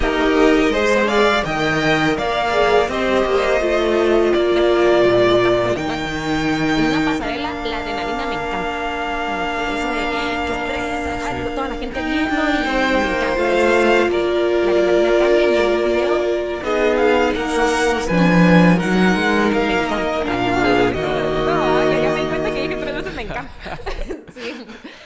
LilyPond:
<<
  \new Staff \with { instrumentName = "violin" } { \time 4/4 \tempo 4 = 83 dis''4. f''8 g''4 f''4 | dis''2 d''2 | g''2 f''2~ | f''1~ |
f''8 g''2 f''4 d''8~ | d''2. dis''8 f''8 | fis''4 gis''4 fis''4 f''8 dis''8 | f''4 dis''2. | }
  \new Staff \with { instrumentName = "violin" } { \time 4/4 ais'4 c''8 d''8 dis''4 d''4 | c''2 ais'2~ | ais'1~ | ais'1~ |
ais'4. c''2 ais'8~ | ais'2. gis'4 | ais'4 b'4 ais'2~ | ais'8 gis'8 fis'2. | }
  \new Staff \with { instrumentName = "viola" } { \time 4/4 g'4 gis'4 ais'4. gis'8 | g'4 f'2. | dis'2 d'2~ | d'1~ |
d'8 dis'2 f'4.~ | f'2. dis'4~ | dis'4 d'4 dis'2 | d'4 ais2. | }
  \new Staff \with { instrumentName = "cello" } { \time 4/4 dis'4 gis4 dis4 ais4 | c'8 ais8 a4 ais4 ais,4 | dis2 ais2~ | ais1~ |
ais8 dis'8 d'8 c'8 ais8 a4 ais8~ | ais2. b4 | ais4 f4 fis8 gis8 ais4 | ais,4 dis2. | }
>>